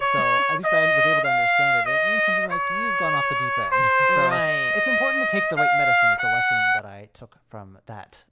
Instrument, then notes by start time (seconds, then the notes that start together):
trumpet
0.00 C#5
0.63 D#5
1.23 F5
1.85 D#5
2.49 C#5
3.71 C5
4.30 D#5
5.56 F5
6.18 F#5